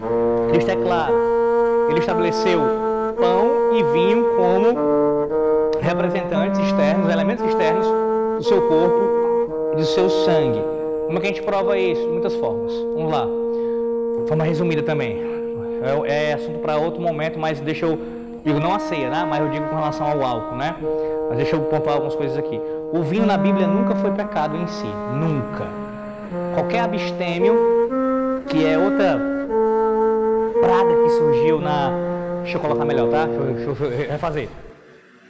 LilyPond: \new Staff \with { instrumentName = "bassoon" } { \time 4/4 \tempo 4 = 57 ais,4 ais4 a4 ais4~ | ais8 d8 dis8 f8 g4 a4 | ais4 dis2 ais4~ | ais1~ |
ais4. dis'2~ dis'16 dis16~ | dis2 g4 gis4~ | gis4 f4 ais8 c'8 cis'4 | a4 ais4 f4 ais,4 | }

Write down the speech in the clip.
Cristo é claro. Ele estabeleceu pão e vinho como representantes externos, elementos externos do seu corpo e do seu sangue. Como é que a gente prova isso? De muitas formas. Vamos lá. Forma resumida também. É, é assunto para outro momento, mas deixa eu. Digo não a ceia, né? Mas eu digo com relação ao álcool, né? Mas deixa eu pontuar algumas coisas aqui. O vinho na Bíblia nunca foi pecado em si. Nunca. Qualquer abstêmio, que é outra praga que surgiu na. Deixa eu colocar melhor, tá? Deixa eu, deixa eu refazer.